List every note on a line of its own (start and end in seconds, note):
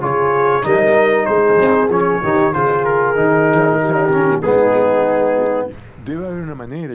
0.00 0.63 C#3
0.00 0.62 F4
0.00 0.64 G#4
0.00 0.65 C#5
0.62 1.27 G3
0.62 1.88 D#4
0.62 1.26 A#4
0.62 1.25 D#5
1.25 1.59 G#3
1.25 2.21 G#4
1.25 1.88 C5
1.59 1.88 C4
1.88 2.20 F3
1.88 2.23 C#4
1.88 2.53 C#5
2.22 2.54 D#3
2.22 2.53 D#4
2.22 2.53 G4
2.53 3.16 C#3
2.53 3.15 F4
2.53 3.79 G#4
2.53 2.84 C5
2.84 4.41 A#4
3.15 4.41 D#3
3.15 4.10 D#4
3.80 4.42 G4
4.11 4.42 C#4
4.41 5.68 G#3
4.41 5.70 B3
4.41 5.69 D#4
4.41 5.67 G#4